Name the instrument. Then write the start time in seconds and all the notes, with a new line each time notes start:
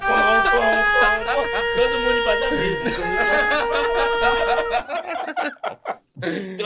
oboe
0.01 G4
0.60 G#4
1.19 A#4
3.00 G#4
3.58 A#4